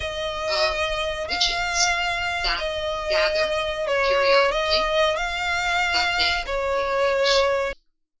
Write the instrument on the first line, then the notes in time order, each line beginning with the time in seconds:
violin
0.00 D#5
1.28 F5
2.58 D#5
3.87 C#5
4.51 D#5
5.16 F5
6.45 C#5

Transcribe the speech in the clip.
of witches that gather periodically and that they engage in